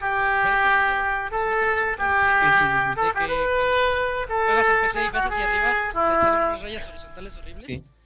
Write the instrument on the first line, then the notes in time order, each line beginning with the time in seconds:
oboe
0.00 G4
1.31 A4
1.98 G4
2.96 A4
3.14 G4
3.28 B4
4.29 A4
4.94 G#4
5.13 F#4
5.29 G#4
5.93 E4